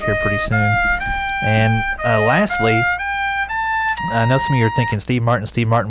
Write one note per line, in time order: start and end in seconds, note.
0.00 0.50 D#5
0.51 1.00 F5
1.00 1.97 G5
1.97 2.47 D#5
2.49 2.98 F5
2.98 3.48 G5
3.48 3.96 A5
3.96 4.95 A#5